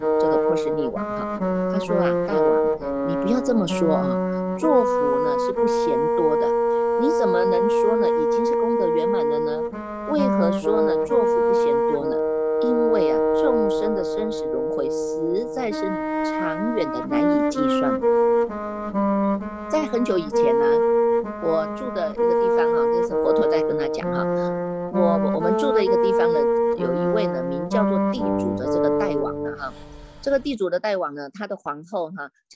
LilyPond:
\new Staff \with { instrumentName = "bassoon" } { \time 4/4 \tempo 4 = 65 dis4 gis8 fis8 f8 dis8 cis4 | fis4 b4 ais2~ | ais2~ ais8 gis8 g8 dis8 | ais4 dis2.~ |
dis4 dis'4. d'8 c'8 ais8 | gis8 g8 gis4 ais4 gis4 | ais4 dis4 f4 g8 a8 | ais4 f4 g8 g,8 d4 | }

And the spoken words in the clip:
这个波斯匿王哈，他说啊，大王，你不要这么说啊，作福呢是不嫌多的，你怎么能说呢？已经是功德圆满了呢？为何说呢？作福不嫌多呢？因为啊，众生的生死轮回实在是长远的，难以计算的。在很久以前呢。我住的一个地方哈，这是佛陀在跟他讲哈。我我们住的一个地方呢，有一位呢名叫做地主的这个大王呢哈，这个地主的大王呢，他的皇后哈